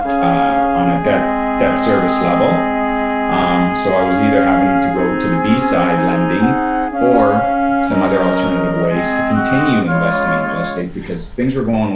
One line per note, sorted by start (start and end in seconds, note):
0.00 1.01 C#3
0.00 1.00 C#4
0.00 7.89 G#4
0.00 0.98 F5
1.00 3.98 G#3
1.00 3.95 C4
1.00 3.97 D#5
3.95 4.92 C#4
3.95 4.93 C#4
3.95 4.95 F5
4.92 6.90 C4
4.92 5.41 D#4
4.92 6.40 G#5
5.42 5.91 C#4
5.92 6.91 D#4
6.40 6.89 F#5
6.90 7.89 C#4
6.90 8.88 C#4
6.90 7.90 F5
7.89 8.87 F#3
7.89 8.88 A#4
7.89 9.87 D#5
8.88 9.87 G#3
8.88 9.88 C4
8.88 9.34 G#4
9.34 9.83 F#4
9.86 10.86 C#3
9.86 10.87 G#3
9.86 10.84 F4
9.86 10.85 C#5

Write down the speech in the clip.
uh, on a debt debt service level um, so I was either having to go to the B side lending or some other alternative ways to continue investing in real estate because things were going